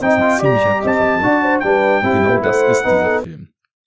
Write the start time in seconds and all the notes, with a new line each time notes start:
0.00 C4 D#4 D#5 G5
0.21 F4
0.38 G3 G4 D5 A#5
0.79 C4 D#5
0.86 A5
1.21 D4 F#4 D5
1.43 C5
1.59 G3 D4 B4 G5
2.02 C4 E4 G4
2.26 B3
2.42 A3 C5 F#5
2.83 B3 D#4 B4
3.03 A4